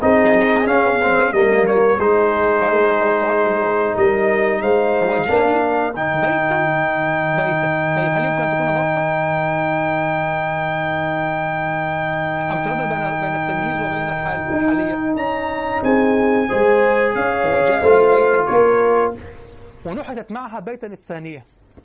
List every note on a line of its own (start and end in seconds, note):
0.00 0.66 C4
0.00 0.66 D#4
0.00 1.34 G#4
0.00 0.67 D#5
0.66 1.32 C#4
0.66 1.00 C#4
0.66 1.32 F5
1.01 1.33 C4
1.32 1.98 G3
1.32 1.99 A#3
1.32 1.98 A#4
1.32 1.65 D#5
1.66 1.99 C#5
1.98 3.95 G#3
1.98 5.27 D#4
1.98 3.94 G#4
1.98 3.96 C5
3.94 4.61 G3
3.94 4.60 A#4
3.94 4.61 D#5
4.61 5.27 G#3
4.61 5.27 C5
4.61 5.93 F5
5.27 5.94 A#3
5.27 5.93 D4
5.27 15.82 A#4
5.94 14.51 D#3
5.94 16.49 D#4
5.94 15.16 G5
14.51 15.15 D#4
15.15 15.81 C#4
15.15 15.82 A#5
15.83 16.48 C4
15.83 16.48 G#4
15.83 17.15 G#5
16.48 17.14 G#3
16.48 17.81 G#4
16.48 17.14 C5
17.14 17.80 C#4
17.14 17.80 C#5
17.14 18.46 F5
17.80 18.47 A3
17.80 19.15 F4
17.80 18.46 C5
18.46 19.15 A#3
18.46 19.15 A#4
18.46 19.12 C#5